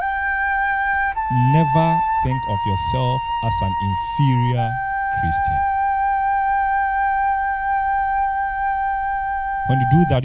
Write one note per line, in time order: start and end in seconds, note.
0.00 1.13 G5
1.14 2.27 A5
2.28 4.54 A#5
4.55 10.17 G5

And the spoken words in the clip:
Never think of yourself as an inferior Christian. When you do that,